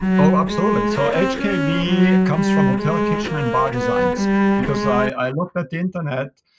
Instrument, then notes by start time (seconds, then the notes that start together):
cello
0.01 F#3
0.48 G#3
0.95 A#3
1.13 C4
1.38 C#4
1.86 F#3
2.35 G3
2.78 G#3
3.27 A#3
3.73 B3
4.16 G3
4.65 G#3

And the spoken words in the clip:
Oh, absolutely. So HKB comes from Hotel Kitchen and Bar Designs because I, I looked at the internet